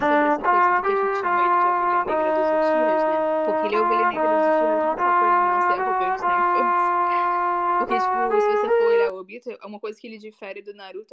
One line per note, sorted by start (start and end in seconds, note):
0.00 0.39 D4
0.44 0.83 F4
0.83 1.23 G4
1.23 2.06 F4
2.08 3.72 D#4
3.72 4.14 F4
4.14 4.97 D#4
4.97 5.78 F4
5.78 6.19 F#4
6.22 7.87 F4
7.89 8.30 F#4
8.30 8.67 G#4
8.67 9.09 A#4